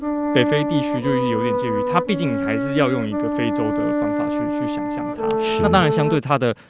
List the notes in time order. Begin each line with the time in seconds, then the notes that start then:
0.00 D4
1.01 B3
2.05 C#4
3.10 D4
5.17 A3